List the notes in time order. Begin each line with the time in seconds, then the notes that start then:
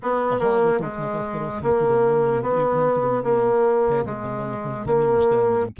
0.02 B3
0.39 A#3
0.80 G#3
1.63 A#3
2.42 B3
3.23 A#3
4.05 G#3
4.85 A#3